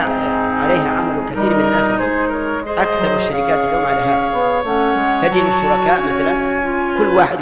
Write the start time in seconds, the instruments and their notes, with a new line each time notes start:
0.00 bassoon G#2, clarinet C4, oboe D#4, flute G#4
1.31 bassoon G3, clarinet D#4, oboe A#4, flute D#5
1.98 bassoon G#3, oboe G#4, flute C5
2.28 oboe A#4, flute C#5
2.64 clarinet G#4, oboe C5, flute D#5
2.98 bassoon F#3
3.31 bassoon C#3, oboe C#5, flute F5
3.98 bassoon C#4
4.32 bassoon B3
4.63 bassoon A3, clarinet C#4, flute F#5
4.94 bassoon G#3
5.29 bassoon F#3, clarinet F#4, flute A5
5.97 bassoon C#4, flute G#5
6.62 clarinet F4
6.94 oboe B4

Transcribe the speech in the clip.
عليها عمل كثير من الناس اليوم. أكثر الشركات اليوم على هذا. تجد الشركاء مثلا كل واحد